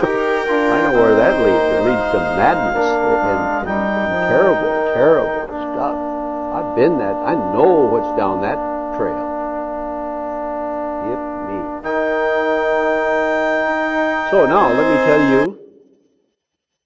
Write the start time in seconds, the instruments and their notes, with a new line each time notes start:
0.00 bassoon D#4, trombone G4, viola A#4, clarinet G5
0.47 bassoon D4, trombone F4
0.92 bassoon C4, trombone D#4, viola C5
1.37 bassoon A#3
1.83 bassoon G#3, clarinet F5
2.73 bassoon A#3, trombone D4, viola A#4
3.22 bassoon G#3
3.65 bassoon G3, trombone D#4, clarinet G5
4.09 bassoon F3
4.57 bassoon D#3
5.47 bassoon A#3, trombone D4, clarinet F5
11.83 bassoon D#3, trombone D#4, clarinet G5
13.66 bassoon D#4
14.56 bassoon C4, viola C5, clarinet G#5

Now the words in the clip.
I know where that leads. It leads to madness and, and, and terrible, terrible stuff. I've been that. I know what's down that trail. Skip me. So now, let me tell you,